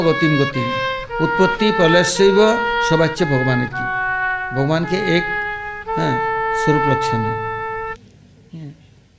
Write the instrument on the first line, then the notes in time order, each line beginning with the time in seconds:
oboe
0.00 C#5
0.53 C5
1.09 A#4
1.58 A4
2.14 A#4
3.17 G#4
3.71 F#4
4.82 G#4
5.86 A4